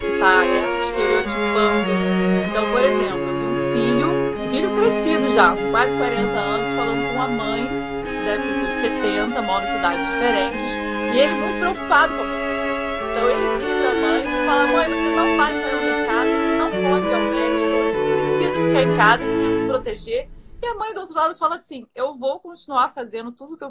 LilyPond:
<<
  \new Staff \with { instrumentName = "violin" } { \time 4/4 \tempo 4 = 97 cis''4. fis''8 f''4 dis''4~ | dis''4 cis''2 dis''4~ | dis''4 f''2.~ | f''4 gis''4. fis''8 f''4 |
g''4 gis''2 e''4~ | e''2 fis''4 gis''4 | a''4 fis''4 e''4 d''4 | cis''4 b'2 a'4 | }
  \new Staff \with { instrumentName = "violin" } { \time 4/4 gis'4 ais'8 c''8 cis''2 | c''4 gis'2.~ | gis'1~ | gis'1 |
ais'4 c''2 cis''4~ | cis''4. b'8 a'4 b'4 | cis''4 a'2~ a'8 b'8~ | b'8 a'4. gis'4 e'4 | }
  \new Staff \with { instrumentName = "viola" } { \time 4/4 f'4. fis'8 gis'4 ais'4 | gis'8 fis'8 f'2 c'4~ | c'4 cis'2.~ | cis'4 dis'8 cis'8 dis'4 cis'4~ |
cis'4 dis'2 gis'4~ | gis'4 g'4 fis'8 e'8 d'4 | e'4 d'4 e'4 fis'8 e'8~ | e'4 fis'4 e'8 d'8 cis'4 | }
  \new Staff \with { instrumentName = "cello" } { \time 4/4 cis'8 c'8 ais4 gis4 fis4 | gis4 cis2 gis4~ | gis4 cis2.~ | cis4 c'2 cis'4 |
ais4 gis2 cis'4~ | cis'4 a4 d'8 cis'8 b4 | a4 d'4 cis'4 fis8 gis8 | a4 d4 e4 a,4 | }
>>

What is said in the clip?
que está né, estereotipando. Então, por exemplo, eu vi um filho, filho crescido já, com quase 40 anos, falando com a mãe, que deve ter seus 70, mora em cidades diferentes, e ele muito preocupado com a mãe. Então ele vira para a mãe e fala: "Mãe, você não vai sair ao mercado, você não pode ir ao médico, você precisa ficar em casa, precisa se proteger". E a mãe do outro lado fala assim: "Eu vou continuar fazendo tudo que eu